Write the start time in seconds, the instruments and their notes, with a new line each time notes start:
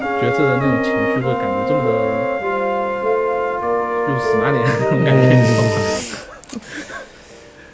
0.00 tuba C#4, trombone C#4, horn G#4, trumpet F5
0.60 tuba C4, horn A#4, trumpet D#5
1.21 tuba A#3, trombone C4, horn C5, trumpet F5
1.79 tuba A3, horn C#5
2.40 tuba G3, trombone F4, horn C5
3.02 tuba A3
3.60 tuba A#3, horn A#4, trumpet D5
4.22 tuba A3
4.78 tuba G3, trombone D#4, trumpet D#5
5.40 horn A4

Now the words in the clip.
角色的那种情绪会感觉这么的，就是死马脸那种感觉，你知道吗？